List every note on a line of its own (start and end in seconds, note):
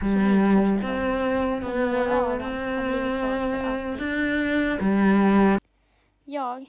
0.01 0.81 G3
0.81 1.61 C4
1.62 2.40 B3
2.40 3.99 C4
3.99 4.79 D4
4.80 5.59 G3